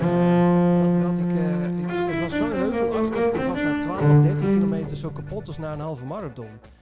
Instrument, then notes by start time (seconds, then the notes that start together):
double bass
0.00 F3
1.89 F4
2.09 E4
2.31 D4
2.51 C4
2.71 A#3
2.91 A3
3.14 A#3
3.36 C4
3.54 D4
4.00 D3
4.41 G3